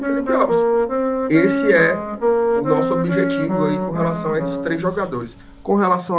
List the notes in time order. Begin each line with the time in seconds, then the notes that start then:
0.00 C#4
0.25 C4
0.47 A#3
0.88 C4
1.32 C#4
1.74 G#3
2.20 A#3
2.63 C4
3.07 C#4
3.47 F#3
3.93 G#3
4.35 C#3